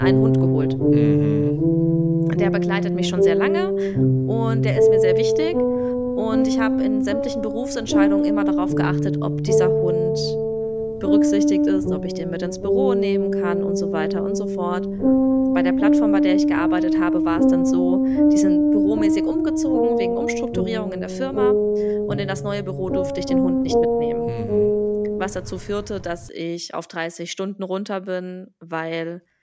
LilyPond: \new Staff \with { instrumentName = "tuba" } { \time 4/4 \tempo 4 = 76 c4 d4 e4 f4 | g4 c4 a4 b4 | c'4 cis'4 d'4 d4 | a2 d'4 fis4 |
g2. c'4 | d'4 dis'4 c'4 d'4 | dis'4 ais4 fis4 gis4 | cis4 cis'8 c'8 ais4 gis4 | }